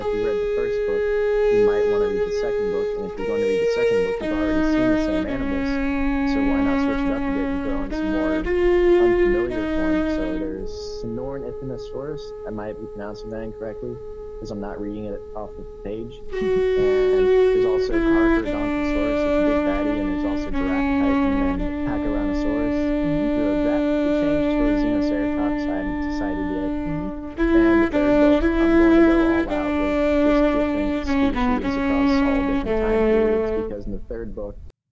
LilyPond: \new Staff \with { instrumentName = "viola" } { \time 4/4 \tempo 4 = 57 gis'2. ais'4 | dis'4 cis'2~ cis'8 dis'8 | f'4 dis'4 gis'2~ | gis'2.~ gis'8 fis'8~ |
fis'4 e'8 d'2 cis'8~ | cis'8 d'2.~ d'8~ | d'2 e'8 d'8 e'4 | d'4. cis'16 b16 cis'4 a4 | }